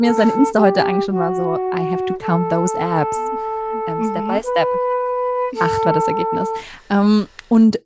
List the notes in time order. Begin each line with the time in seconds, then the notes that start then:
0.00 A4
0.52 G4
1.07 F#4
2.19 A4
4.43 B4
5.53 A4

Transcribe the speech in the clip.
mir sein Insta heute angeschaut und war so, I have to count those abs. Ähm, Step Mhm. by step. Acht war das Ergebnis. Ähm, und